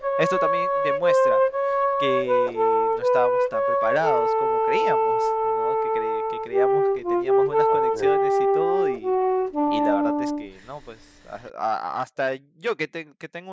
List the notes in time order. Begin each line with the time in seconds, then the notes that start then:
0.00 C#5
1.00 C5
1.50 C#5
2.24 B4
2.53 A4
3.00 B4
3.49 C#5
4.00 A4
6.48 G4
7.00 F4
7.23 G4
7.48 A4
7.97 G4
8.99 F#4
9.50 D4